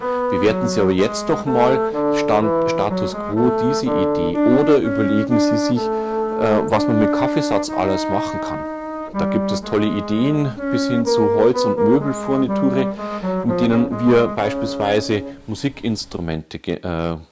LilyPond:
\new Staff \with { instrumentName = "bassoon" } { \time 4/4 \tempo 4 = 125 b4 fis4 gis4 a4 | d4 e4 fis8 gis8 a4 | d4 d'4 cis'4 d'4 | a2 d'2 |
dis'2. g4 | gis2 cis'4 ais4 | b8 ais8 gis4 g4 gis8 fis8 | f8 cis8 gis4 cis2 | }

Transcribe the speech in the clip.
Bewerten Sie aber jetzt doch mal Stand, Status quo diese Idee oder überlegen Sie sich, äh, was man mit Kaffeesatz alles machen kann. Da gibt es tolle Ideen bis hin zu Holz- und Möbelfurniture, in denen wir beispielsweise Musikinstrumente äh,